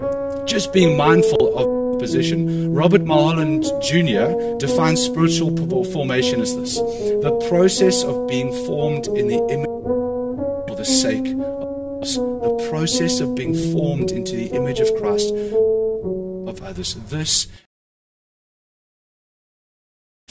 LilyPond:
\new Staff \with { instrumentName = "tuba" } { \time 4/4 \tempo 4 = 116 cis'4. b8 a4 b4 | e2 e'8 dis'8 cis'4 | ais4 b4 e4 fis4 | b4 ais8 gis8 ais4 b4~ |
b4 ais8 gis8 ais4 b4 | cis'4 c'4 cis'4. b8 | ais4 b4 e4 fis4 | b8 a8 gis4 a4 fis4 | }